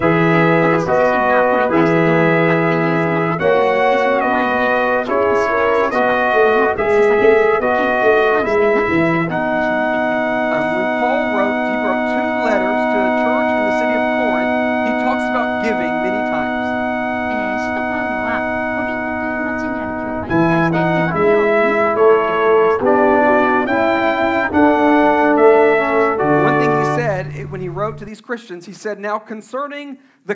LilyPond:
<<
  \new Staff \with { instrumentName = "trumpet" } { \time 4/4 \tempo 4 = 71 e''4 dis''4 e''2 | fis''4 dis''4 cis''4 dis''4 | e''4 dis''4 e''4 fis''4~ | fis''1~ |
fis''1~ | fis''1 | gis''8 fis''8 e''4 cis''4 d''4 | g''4 fis''4 e''4 d''4 | }
  \new Staff \with { instrumentName = "horn" } { \time 4/4 b'1 | cis''4 b'4 gis'8 ais'8 b'4~ | b'1~ | b'1~ |
b'1~ | b'1~ | b'2 a'4 g'8 fis'8 | e'4 a'2. | }
  \new Staff \with { instrumentName = "trombone" } { \time 4/4 gis'4 fis'4 gis'2 | fis'2 e'4 fis'4 | gis'4 fis'4 e'4 dis'4~ | dis'1~ |
dis'1~ | dis'1 | e'8 dis'8 e'2 d'4 | e'4 d'4. cis'8 fis'4 | }
  \new Staff \with { instrumentName = "tuba" } { \time 4/4 e4 b4 e2 | ais4 b4 cis'4 b8 a8 | gis8 a8 b8 a8 gis8 e8 b4~ | b1~ |
b1~ | b1 | e4 gis4 a4 b4 | cis'4 d'4 a4 d4 | }
>>